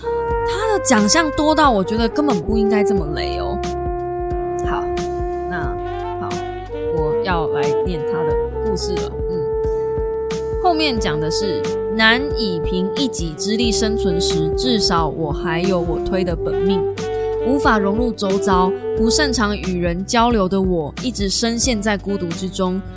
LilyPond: \new Staff \with { instrumentName = "horn" } { \time 4/4 \tempo 4 = 99 ais'4 c''2 ais'8 gis'8 | g'4 f'2.~ | f'2. ais'4 | a'4 ais'4 a'8 gis'8 a'4~ |
a'1~ | a'2 g'2~ | g'4 f'2 g'4 | a'2 g'4 a'4 | }